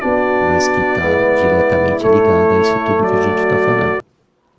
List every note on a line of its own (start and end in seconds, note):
0.00 1.01 B3
0.00 0.99 D4
0.00 1.01 F#4
0.00 2.00 D5
0.99 2.01 G#3
0.99 1.99 B3
0.99 3.01 E4
2.01 3.00 A3
2.01 4.00 A3
2.01 3.02 C#5
3.00 4.00 F#3
3.00 4.00 F#4
3.00 4.00 D5